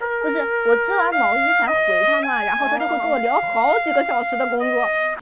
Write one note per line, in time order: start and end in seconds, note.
0.00 1.11 A#4
1.11 1.67 F5
1.67 2.22 D#5
2.22 2.78 G#5
2.79 4.59 F5
4.59 5.15 D#5